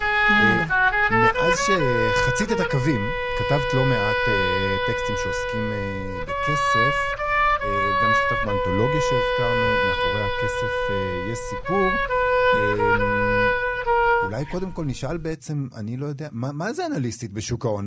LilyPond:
\new Staff \with { instrumentName = "oboe" } { \time 4/4 \tempo 4 = 134 gis'4. fis'8 gis'8 a'8 b'8 cis''8 | b'4. ais'8 b'2~ | b'1~ | b'2 cis''2 |
d''4 cis''2 b'4~ | b'1~ | b'2 cis''4 b'4~ | b'8 ais'8 b'2 ais'4 | }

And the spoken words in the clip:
היי אה, נוגה. מאז שחצית את הקווים, כתבת לא מעט אה, טקסטים שעוסקים אה, בכסף. אה, גם השתתפת באנתולוגיה שהזכרנו, מאחורי הכסף אה, יש סיפור. אולי קודם כל נשאל בעצם, אני לא יודע, מה, מה זה אנליסטית בשוק ההון?